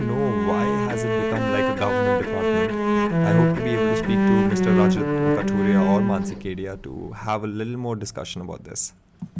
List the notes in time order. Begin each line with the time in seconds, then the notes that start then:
0.00 G#3
0.91 A3
1.37 C4
1.77 B3
2.25 A3
2.69 G#3
3.10 E3
3.59 A3
4.05 G3
4.51 F#3
4.95 D3
5.40 G3